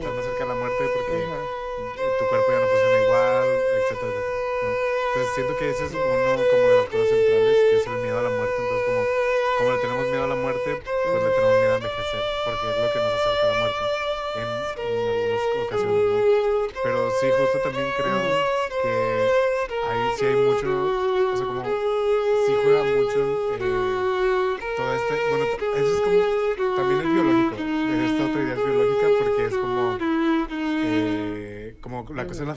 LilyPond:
\new Staff \with { instrumentName = "violin" } { \time 4/4 \tempo 4 = 61 b'2 c''2 | b'2 c''8 b'8 a'4 | b'2. c''4 | d''2. ais'4 |
gis'4 c''4 cis''4 c''4 | ais'8 gis'8 fis'4 gis'2 | fis'4 ais'4 gis'4 fis'8 e'8 | dis'4 gis'4 fis'8 e'8 dis'4 | }